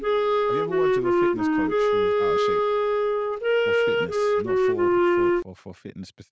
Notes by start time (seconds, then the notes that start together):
0.00 G#4
0.68 F#4
1.01 F4
1.35 D#4
1.68 G#4
3.40 A#4
4.08 G#4
4.44 F#4
4.75 F4